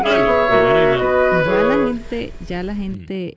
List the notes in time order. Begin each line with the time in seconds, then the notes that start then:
0.00 C#4 G#4 C#5 E5
0.25 B3
0.48 A#3 F#4
0.96 B3 B4 D#5
1.44 E3 G#4 C#5